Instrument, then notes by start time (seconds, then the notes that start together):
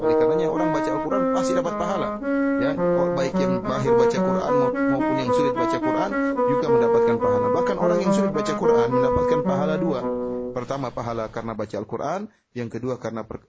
bassoon
0.00 D#3
0.54 D#4
1.09 C4
1.65 G#3
2.20 C#4
2.76 F3
3.32 F#3
3.63 G#3
3.84 A#3
4.15 F#3
4.45 B3
4.72 C#4
4.97 D#4
5.25 B3
5.54 E4
5.81 D#4
6.09 C#4
6.35 B3
6.66 A#3
7.18 B3
7.79 F3
8.03 G3
8.32 G#3
8.62 A#3
8.89 B3
9.43 F#3
9.98 B2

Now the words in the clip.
Oleh karenanya orang baca Al-Qur'an pasti dapat pahala. Ya, baik yang mahir baca Quran maupun yang sulit baca Quran juga mendapatkan pahala. Bahkan orang yang sulit baca Quran mendapatkan pahala dua. Pertama pahala karena baca Al-Quran, yang kedua karena